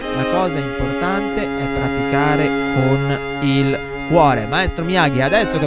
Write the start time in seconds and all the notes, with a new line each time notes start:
0.00 C4 D#4 G#4 D#5
0.45 C#4 F5
1.34 C#3
4.82 C#4
5.23 C4 D#4 G#5
5.42 F#5
5.57 G#5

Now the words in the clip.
La cosa importante è praticare con il cuore. Maestro Miyagi, adesso che